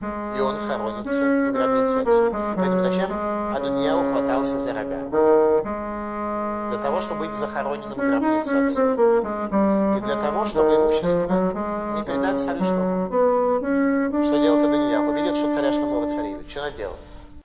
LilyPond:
\new Staff \with { instrumentName = "bassoon" } { \time 4/4 \tempo 4 = 117 gis2 cis'4 c'4 | ais8 gis8 fis4 gis4 cis4~ | cis2 dis4 gis4~ | gis2.~ gis8 cis'8 |
dis'8 cis'8 c'8 ais8 gis8 g4 gis8~ | gis8 dis4 f8 fis8 gis4 cis8~ | cis8 fis4 b4 cis'4 d'8~ | d'1 | }